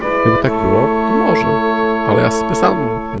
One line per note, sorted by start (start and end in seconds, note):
0.00 0.45 G#3
0.00 3.18 E4
0.00 0.45 B4
0.00 0.44 D5
0.45 3.18 A3
0.45 3.18 A4
0.45 3.18 C#5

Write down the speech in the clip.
gdyby tak było, to może. Ale ja sobie sam